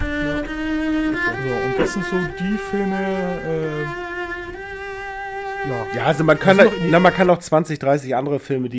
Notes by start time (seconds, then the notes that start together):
0.00 D4
0.46 D#4
1.13 F4
1.33 G4
1.86 F4
2.29 G4
3.63 F4
4.54 G4
6.36 A#4